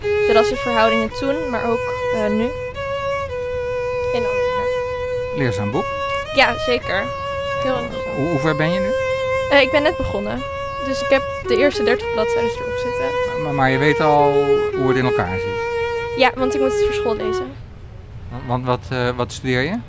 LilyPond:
\new Staff \with { instrumentName = "violin" } { \time 4/4 \tempo 4 = 110 gis'4 cis''4 b'2~ | b'4 cis''4 b'2~ | b'2~ b'8 cis''4 dis''8~ | dis''8 cis''2 c''4.~ |
c''2. cis''4~ | cis''4 fis'8 gis'8 ais'4 b'4~ | b'4 ais'4 gis'4 fis'8 gis'8 | ais'2 gis'4. fis'8 | }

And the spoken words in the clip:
de rassenverhoudingen toen, maar ook eh, nu. In Amerika. Leerzaam boek. Ja, zeker. Heel interessant. Hoe, hoe ver ben je nu? Eh, ik ben net begonnen. Dus ik heb de eerste 30 bladzijden erop zitten. Maar, maar je weet al hoe het in elkaar zit. Ja, want ik moet het voor school lezen. Want- wat, eh, wat studeer je?